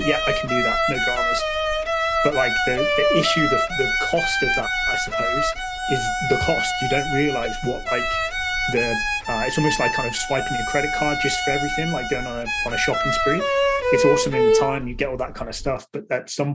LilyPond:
\new Staff \with { instrumentName = "violin" } { \time 4/4 \tempo 4 = 130 dis''4 e''4 fis''8 e''8 dis''4 | e''4 fis''4 d''4 e''4 | fis''4 g''4 fis''4 e''4 | fis''1~ |
fis''4 e''4 fis''4 gis''4 | a''2 fis''2~ | fis''2. gis''8 fis''8 | e''4 cis''4 b'4 a'4 | }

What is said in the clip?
Yeah, I can do that. No dramas. But like the the issue, the the cost of that, I suppose, is the cost. You don't realize what like the uh, it's almost like kind of swiping your credit card just for everything, like going on a on a shopping spree it's awesome in the time you get all that kind of stuff but at some